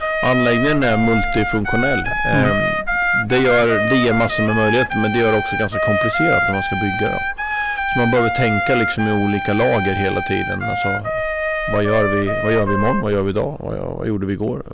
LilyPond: \new Staff \with { instrumentName = "trumpet" } { \time 4/4 \tempo 4 = 147 dis''2 f''2 | fis''4 gis''4 dis''4 f''4 | fis''8 f''8 dis''4 f''8 dis''8 gis''4 | g''2 dis''4 f''4 |
g''2 gis''4 g''4 | f''2 g''2~ | g''2 f''4 dis''4~ | dis''4 d''4 dis''4 c''4 | }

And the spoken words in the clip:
anläggningen är multifunktionell. Ehm, det, gör, det ger massor med möjligheter men det gör det också ganska komplicerat när man ska bygga det. Så man behöver tänka liksom i olika lager hela tiden. Alltså, vad gör vi, vad gör vi imorgon? Vad gör vi idag? Vad, gör- vad gjorde vi igår?